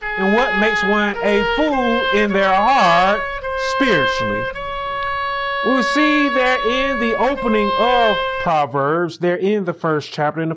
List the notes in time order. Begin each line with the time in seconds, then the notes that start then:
0.01 G#4
1.14 A#4
1.71 C5
2.28 C#5
3.42 C5
4.54 C#5
7.36 C5